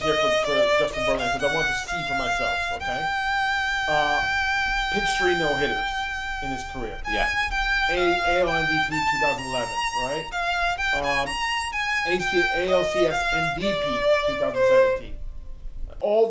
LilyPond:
\new Staff \with { instrumentName = "violin" } { \time 4/4 \tempo 4 = 128 dis''4 d''4 dis''8 f''8 fis''4 | f''2 g''2~ | g''1~ | g''2. gis''4 |
g''4 f''4 g''4 a''4 | ais''2 f''4 g''8 gis''8 | ais''4 gis''4 g''4 dis''4 | f''4 d''2 c''4 | }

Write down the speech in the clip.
here for, for Justin Verlander because I want to see for myself. Okay, uh, pitched three no hitters in his career. Yeah. A, AL MVP 2011, right? Um, AC, ALCS MVP 2017. All